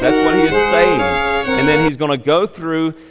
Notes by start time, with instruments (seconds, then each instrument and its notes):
0.00 tuba D#4, saxophone F#4, viola A#4, violin F#5
0.50 tuba G#3, saxophone G#4, viola C5
0.96 tuba C#4, viola C#5, violin F5
1.44 tuba C4, saxophone A#4, violin F#5
1.70 tuba A#3